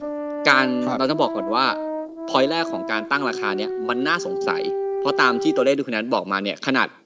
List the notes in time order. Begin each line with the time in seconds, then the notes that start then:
0.00 D4
1.05 E4
1.56 D#4
2.07 E4
3.11 F#4
4.14 G4